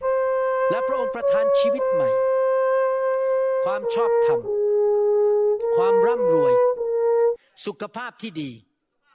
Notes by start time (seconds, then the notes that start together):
0.01 C5
1.19 C#5
1.77 C5
3.82 A#4
4.44 G#4
5.59 A#4
6.16 B4
6.76 A#4